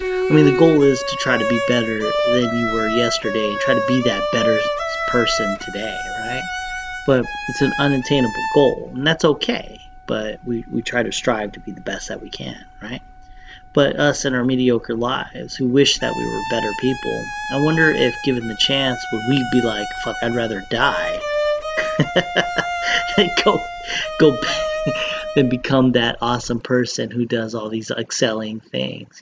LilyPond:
\new Staff \with { instrumentName = "violin" } { \time 4/4 \tempo 4 = 75 fis'4 cis''4. d''8 e''4 | cis''4 d''4 e''4 fis''4~ | fis''4 gis''4 a''4 fis''4~ | fis''1~ |
fis''1 | a''4 gis''2 fis''4~ | fis''2 dis''8 d''8 dis''8 f''8~ | f''2 dis''2 | }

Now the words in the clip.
I mean, the goal is to try to be better than you were yesterday and try to be that better person today, right? But it's an unattainable goal, and that's okay. But we, we try to strive to be the best that we can, right? but us in our mediocre lives who wish that we were better people. I wonder if, given the chance, would we be like, "Fuck, I'd rather die." go go than become that awesome person who does all these excelling things.